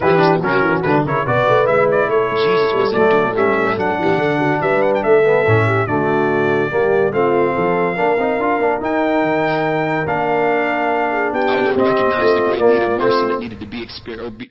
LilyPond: <<
  \new Staff \with { instrumentName = "trumpet" } { \time 4/4 \tempo 4 = 143 b'4 ais'4 b'8 cis''8 d''4 | e''8 d''8 cis''2 d''4 | e''4 fis''2 e''8 fis''16 g''16 | e''2 d''2~ |
d''4 f''2.~ | f''4 g''2. | f''2. g''4 | dis''2 d''4 c''4 | }
  \new Staff \with { instrumentName = "horn" } { \time 4/4 g'4 fis'4. ais'8 b'4~ | b'4 a'2.~ | a'4. g'8 a'8 fis'8 b'4 | a'4. g'8 fis'2 |
g'4 f'4 a'4 ais'4~ | ais'1~ | ais'2~ ais'8 gis'8 g'4~ | g'4 f'2. | }
  \new Staff \with { instrumentName = "trombone" } { \time 4/4 e'8 d'8 cis'4 d'8 e'8 fis'4 | e'2. a4 | cis'4 d'2.~ | d'8 b8 cis'4 a2 |
ais4 c'2 d'8 dis'8 | f'8 d'8 dis'2. | d'1 | c'2 ais4 c'4 | }
  \new Staff \with { instrumentName = "tuba" } { \time 4/4 e4 fis8 e8 d8 cis8 b,8 a8 | gis4 a4. g8 fis4 | g4 fis8 e8 d4 g4 | a4 a,4 d2 |
g4 a4 f4 ais8 c'8 | d'8 ais8 dis'4 dis2 | ais2. b4 | c'4 a4 ais4 a4 | }
>>